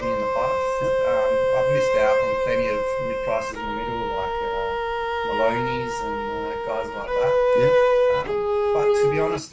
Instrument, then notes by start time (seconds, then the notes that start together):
violin
0.00 C5
3.54 A#4
7.06 B4
8.27 G#4